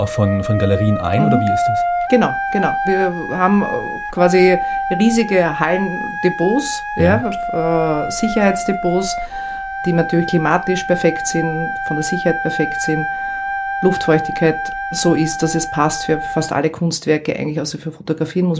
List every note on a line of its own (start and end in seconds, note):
0.00 1.03 D#5
1.03 2.06 F5
2.06 3.08 G5
3.08 4.11 G#5
4.15 5.17 G5
5.17 7.21 G#5
7.21 9.28 F5
9.29 16.51 G5